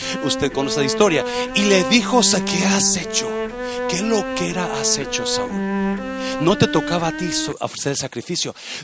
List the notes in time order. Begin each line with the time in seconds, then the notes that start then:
0.00 C4
0.53 A3
1.01 B3
1.49 C4
1.98 G3
3.02 A3
3.50 B3
3.99 C4
4.50 A3
5.03 B3
5.49 G3
5.97 C4
6.51 D4
7.02 D#4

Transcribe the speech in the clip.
usted conoce la historia, y le dijo, ¿qué has hecho? ¿Qué lo que era has hecho, Saúl? No te tocaba a ti hacer el sacrificio.